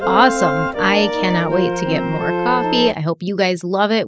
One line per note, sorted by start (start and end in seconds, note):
0.00 0.73 A3
0.00 0.76 C4
0.00 0.73 C5
0.00 0.73 F5
0.73 1.44 A#3
0.73 1.11 D4
0.73 2.18 A#4
0.73 1.46 D5
1.11 1.47 D#4
1.44 2.90 F3
1.44 1.82 F4
1.44 2.94 C5
1.82 2.18 C4
2.18 2.58 F4
2.18 2.92 A4
2.58 2.94 D#4